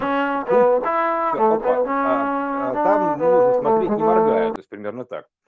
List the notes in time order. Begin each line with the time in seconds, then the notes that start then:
0.00 C#4
0.47 B3
0.84 E4
1.37 A3
1.63 B3
1.84 C#4
2.73 D4
3.18 B3
3.62 A3
3.88 G#3
3.97 A3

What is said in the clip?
Пум, все, опа, а, а там нужно смотреть не моргая, то есть примерно так.